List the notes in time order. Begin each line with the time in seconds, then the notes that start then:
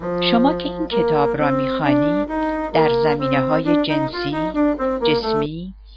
0.00 F3
0.90 A#3
1.38 C4
1.82 D4
2.27 D#4
2.72 A#3
3.18 C4
3.64 D4
3.88 D#4
4.12 F4
4.31 D#4
4.53 D4
4.78 C4
4.99 A#3
5.21 A3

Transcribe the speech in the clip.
شما که این کتاب را می‌خوانید در زمینه های جنسی، جسمی،